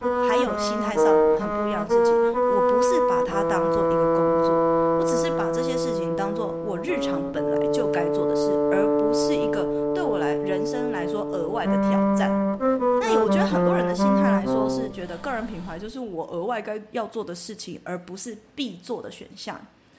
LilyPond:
\new Staff \with { instrumentName = "bassoon" } { \time 4/4 \tempo 4 = 129 b4 gis4 dis4 gis4 | ais4 b2 e4~ | e1~ | e2~ e8. cis4 d16~ |
d1~ | d1~ | d4 g2 c'8 b8 | a8 g8 f4 g4 c4 | }